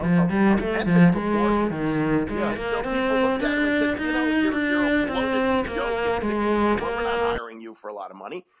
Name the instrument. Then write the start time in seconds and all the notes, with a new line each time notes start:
cello
0.02 F3
0.29 G3
0.60 A3
0.85 F3
1.13 G#3
1.70 D#3
2.28 G#3
2.56 A#3
2.84 C4
3.40 D4
3.97 D#4
4.52 D4
5.08 C4
5.67 A#3
6.21 G#3
6.78 A#3